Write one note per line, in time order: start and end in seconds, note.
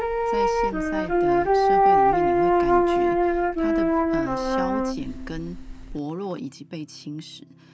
0.00 0.71 A#4
0.72 1.07 D#4
1.08 1.43 F4
1.45 2.12 G4
2.12 3.53 F4
3.55 4.25 E4
4.25 4.96 C4